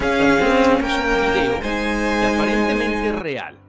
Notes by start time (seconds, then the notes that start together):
0.00 C#4 G#4 F5
0.39 C4
0.80 A#3 A#4 G5
1.61 G#3 D#4 C5 G#5